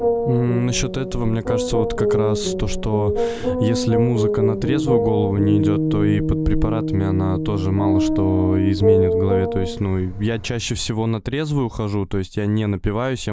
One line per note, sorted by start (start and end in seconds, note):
0.00 0.47 A#3
0.47 1.44 F#3
1.45 1.70 B3
1.73 1.96 A#3
1.96 2.43 G#3
2.43 2.91 F#3
2.91 3.15 G#3
3.15 3.39 A#3
3.43 3.90 B3
3.90 4.13 A#3
4.13 4.37 G#3
4.37 4.61 G3
4.62 4.86 D#3
4.86 5.35 A#3
5.36 7.77 D#3
7.77 8.74 D#4
8.81 9.27 A3
9.27 9.76 A#3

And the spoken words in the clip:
Насчет этого, мне кажется, вот как раз то, что если музыка на трезвую голову не идет, то и под препаратами она тоже мало что изменит в голове. То есть, ну, я чаще всего на трезвую хожу, то есть я не напиваюсь, я